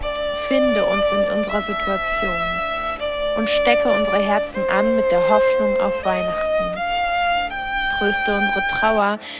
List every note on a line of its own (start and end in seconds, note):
0.02 1.48 D5
1.48 2.98 E5
2.99 4.49 D5
4.53 6.03 C5
6.03 6.75 D#5
6.75 7.50 F5
7.50 9.00 G5